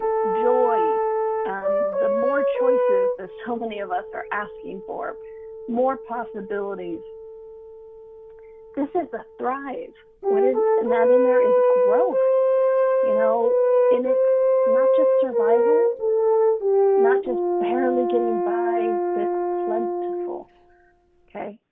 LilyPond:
\new Staff \with { instrumentName = "horn" } { \time 4/4 \tempo 4 = 94 a'2~ a'8 d''8 cis''4 | b'4 a'2.~ | a'1~ | a'1 |
g'8 a'8 b'2 c''4~ | c''4 b'4 c''2 | ais'4 a'4 g'4 f'4~ | f'1 | }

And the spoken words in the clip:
joy, um, the more choices that so many of us are asking for, more possibilities. This is a thrive. What is and that in there is growth. You know, and it's not just survival, not just barely getting by, but it's plentiful. Okay?